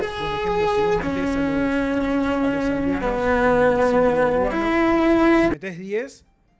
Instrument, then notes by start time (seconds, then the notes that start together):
cello
0.00 G#4
1.01 C#4
3.01 B3
4.50 E4